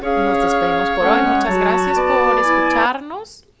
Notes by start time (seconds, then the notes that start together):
0.00 C#4 G#4 C#5 F5
0.99 A3 C#4 F#5
1.22 G#3
1.46 F#3 F#4 A5
1.93 B3 D5
2.41 E4 G#5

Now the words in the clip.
Nos despedimos por hoy. Muchas gracias por escucharnos.